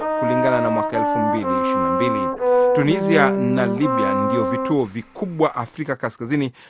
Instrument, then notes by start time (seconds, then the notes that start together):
trombone
0.00 D#4
0.92 D4
1.41 C4
2.37 B3
2.85 G3
3.80 C4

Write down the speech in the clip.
kulingana na mwaka 2022. Tunisia na Libya ndio vituo vikubwa Afrika Kaskazini